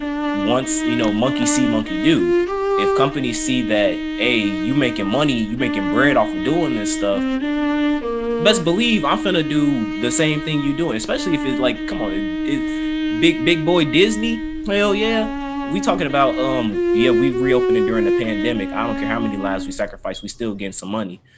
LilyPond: \new Staff \with { instrumentName = "viola" } { \time 4/4 \tempo 4 = 97 d'4 dis'4 d'4 dis'8 f'8 | g'4 dis'2.~ | dis'4 d'4 dis'4. c'8 | d'4 ais4 dis'2~ |
dis'2 d'4 dis'4~ | dis'1 | cis'2 dis'4 f'4 | fis'4 f'8 dis'8 cis'2 | }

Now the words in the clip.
once you know monkey see monkey do. If companies see that hey you making money you making bread off of doing this stuff best believe i'm finna do the same thing you doing especially if it's like come on it, it big big boy disney? Hell yeah. We talking about um yeah we reopening during the pandemic. I don't care how many lives we sacrifice we still getting some money